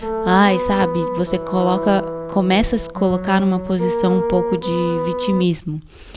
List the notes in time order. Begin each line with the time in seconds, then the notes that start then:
0.00 A3
0.41 B3
1.24 E3
2.93 F#3
3.77 A#3
4.60 B3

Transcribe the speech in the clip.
ai, sabe? Você coloca começa a se colocar numa posição um pouco de vitimismo